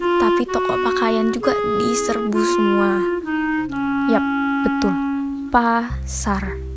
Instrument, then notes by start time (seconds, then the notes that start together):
clarinet
0.00 F4
0.45 F#4
1.40 G#4
2.31 F4
3.22 D#4
3.67 C#4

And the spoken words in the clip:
tapi toko pakaian juga diserbu semua. Yap betul. Pasar.